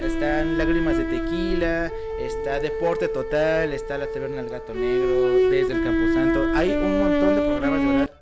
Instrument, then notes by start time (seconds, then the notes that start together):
viola
0.00 E4
1.88 A4
4.74 F#4
5.72 E4
6.67 D4
7.61 C#4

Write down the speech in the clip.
Están Lágrimas de Tequila, está Deporte Total, está La Taberna del Gato Negro, desde el Camposanto. Hay un montón de programas, de verdad.